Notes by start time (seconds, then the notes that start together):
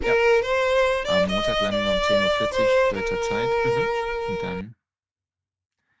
0.02 A#4
0.42 C5
1.05 D5
1.29 D#5
1.71 D5
2.51 C5
2.94 A#4